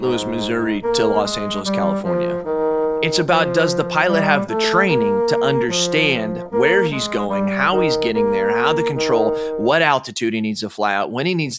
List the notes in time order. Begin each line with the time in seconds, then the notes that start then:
0.00 G#2
0.82 A#3
1.22 G#3
1.64 G3
2.03 F3
2.43 D#3
3.27 F3
4.07 G3
4.47 A3
4.86 A#3
5.68 F3
6.51 A#3
6.90 G#3
7.28 G3
7.71 D#3
8.13 A#3
8.94 D#3